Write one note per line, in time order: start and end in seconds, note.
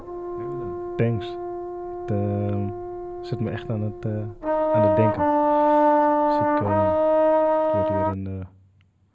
0.00 4.42 F4
4.42 5.16 D#4
5.16 6.64 D4
6.67 8.13 D#4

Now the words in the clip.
Jij bedankt. thanks. Het ehm, zet me echt aan het, eh, aan het denken. Dus ik, eh, het wordt weer een, eh,